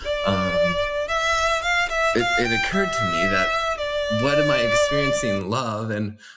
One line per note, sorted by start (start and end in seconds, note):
0.04 1.08 D5
1.08 1.61 E5
1.61 1.88 F5
1.89 2.16 E5
2.19 2.43 F5
2.43 2.71 G5
2.72 3.77 E5
3.77 5.39 D5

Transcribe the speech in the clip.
um, it, it occurred to me that what am I experiencing love and